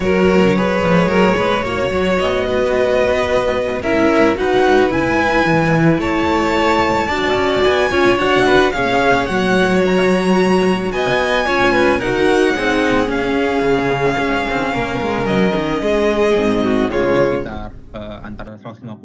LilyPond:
<<
  \new Staff \with { instrumentName = "violin" } { \time 4/4 \tempo 4 = 110 cis''1 | dis''2. e''4 | fis''4 gis''2 a''4~ | a''2 gis''4 fis''4 |
f''4 fis''4 ais''2 | gis''2 fis''2 | f''1 | dis''2. cis''4 | }
  \new Staff \with { instrumentName = "violin" } { \time 4/4 ais'4 b'4 ais'8 b'8 cis''4~ | cis''8 b'2~ b'8 ais'4 | b'2. cis''4~ | cis''4 d''4. cis''4 b'8 |
cis''1 | dis''4 cis''8 b'8 ais'4 gis'4~ | gis'2. ais'4~ | ais'4 gis'4. fis'8 f'4 | }
  \new Staff \with { instrumentName = "viola" } { \time 4/4 fis'4 gis'2 fis'4~ | fis'2. e'4 | fis'4 e'2.~ | e'4 fis'4. f'8 fis'4 |
gis'4 fis'2.~ | fis'4 f'4 fis'4 dis'4 | cis'1~ | cis'2 c'4 gis4 | }
  \new Staff \with { instrumentName = "cello" } { \time 4/4 fis4. f8 fis8 gis8 ais8 fis8 | b2. cis'4 | dis'4 e'4 e4 a4~ | a4 d'8 cis'8 b8 cis'8 d'4 |
cis'4 fis2. | b4 cis'4 dis'4 c'4 | cis'4 cis4 cis'8 c'8 ais8 gis8 | fis8 dis8 gis4 gis,4 cis4 | }
>>